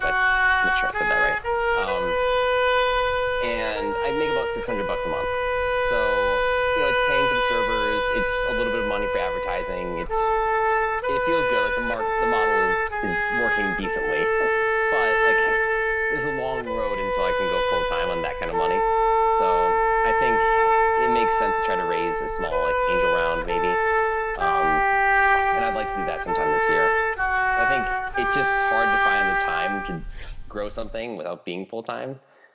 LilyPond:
\new Staff \with { instrumentName = "oboe" } { \time 4/4 \tempo 4 = 64 fis'4 gis'8 ais'8 b'2 | ais'4 b'2.~ | b'2~ b'8. a'4 b'16~ | b'8. a'4 gis'4 a'4~ a'16~ |
a'4.~ a'16 b'2 a'16~ | a'1 | b'4 a'4 g'2 | a'4 fis'4 g'2 | }